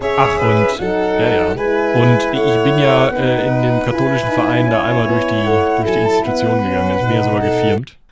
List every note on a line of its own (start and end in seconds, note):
0.00 0.76 C#4
0.00 0.77 G#4
0.00 0.37 C#5
0.00 0.78 E5
0.37 0.76 B4
0.78 1.55 F#3
0.78 1.57 D#4
0.78 1.56 A4
0.78 1.56 F#5
1.55 2.32 G#3
1.55 3.13 E4
1.55 2.34 B4
1.55 2.32 G#5
2.32 3.09 A3
2.32 3.12 C#5
2.32 3.88 F#5
3.09 3.87 B3
3.09 3.87 D#4
3.09 4.70 B4
3.87 6.60 E4
3.87 4.27 E4
3.87 5.44 G#5
4.27 4.63 D#4
4.63 5.02 C#4
4.71 5.84 C#5
5.06 5.45 B3
5.44 5.84 A3
5.44 5.83 F#5
5.84 6.24 F#3
5.84 6.23 A4
5.84 6.04 G#5
6.04 6.24 A5
6.23 7.00 B3
6.23 7.40 B4
6.23 7.78 F#5
6.62 6.99 C#4
6.99 7.77 B2
6.99 7.77 D#4
7.41 7.78 A4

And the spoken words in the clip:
Ach, Und ja, ja. Und ich bin ja äh, in dem katholischen Verein da einmal durch die, durch die Institution gegangen. Also ich bin ja sogar gefirmt.